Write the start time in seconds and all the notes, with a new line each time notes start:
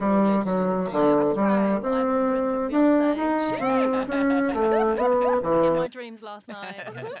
0.00 G3
0.44 F#3
0.91 D3
1.35 G3
1.82 C4
2.71 D4
3.16 D#4
3.59 C4
4.07 C#4
4.53 A3
4.96 B3
5.42 E3